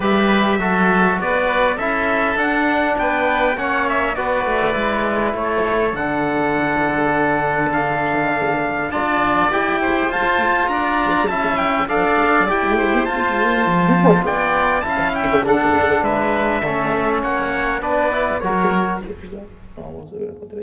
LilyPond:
<<
  \new Staff \with { instrumentName = "trumpet" } { \time 4/4 \tempo 4 = 101 e''2 d''4 e''4 | fis''4 g''4 fis''8 e''8 d''4~ | d''4 cis''4 fis''2~ | fis''4 f''2 a''4 |
g''4 a''4 ais''4 a''8 g''8 | f''4 g''4 a''2 | g''4 a''8 g''8 fis''4 e''4~ | e''4 fis''4 d''4 cis''4 | }
  \new Staff \with { instrumentName = "oboe" } { \time 4/4 b'4 a'4 b'4 a'4~ | a'4 b'4 cis''4 b'4~ | b'4 a'2.~ | a'2. d''4~ |
d''8 c''4. d''4 e''4 | d''4. c''2~ c''8 | d''4 f''8 e''8 a'4 b'4 | a'4 cis''4 b'4 ais'4 | }
  \new Staff \with { instrumentName = "trombone" } { \time 4/4 g'4 fis'2 e'4 | d'2 cis'4 fis'4 | e'2 d'2~ | d'2. f'4 |
g'4 f'2 e'4 | a'4 g'4 f'2~ | f'4 e'4 d'2 | cis'2 d'8 e'8 fis'4 | }
  \new Staff \with { instrumentName = "cello" } { \time 4/4 g4 fis4 b4 cis'4 | d'4 b4 ais4 b8 a8 | gis4 a4 d2~ | d2. d'4 |
e'4 f'4 d'4 cis'4 | d'4 e'4 f'4 f4 | b4 cis'4 d'4 gis4 | a4 ais4 b4 fis4 | }
>>